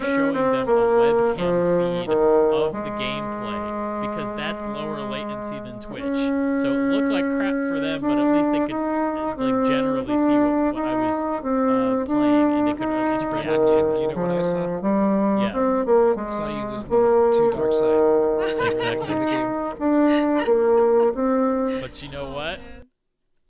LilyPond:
\new Staff \with { instrumentName = "bassoon" } { \time 4/4 \tempo 4 = 88 cis'8 c'8 ais4 f4 dis4 | gis1~ | gis8. cis'2. d'16~ | d'8. dis'4 c'4 d'4 dis'16~ |
dis'8. c'4 d'4 dis'4 dis16~ | dis8. f4 g4 c'8 ais8 gis16~ | gis8. ais4 dis2~ dis16 | dis'4 d'4 ais4 c'4 | }